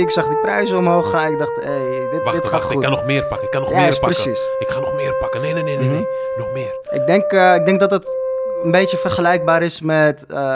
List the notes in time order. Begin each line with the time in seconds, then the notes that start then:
0.00 A4
0.54 A#4
1.66 C5
2.80 D5
3.34 C5
6.86 D5
8.04 C5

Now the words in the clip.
Ik zag die prijzen omhoog gaan. Ik dacht, hé, hey, dit, Wacht, dit gaat wacht, goed. ik kan nog meer pakken. Ik kan nog Ja, meer pakken. precies. Mhm. Ik ga nog meer pakken. Nee, nee, nee, nee, nee. Nog meer. Ik, denk, eh, ik denk dat het een beetje vergelijkbaar is met eh,